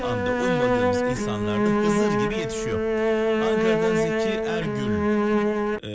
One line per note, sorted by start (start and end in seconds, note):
0.00 1.15 B3
1.17 2.31 G#3
2.31 4.62 A3
4.63 5.78 G#3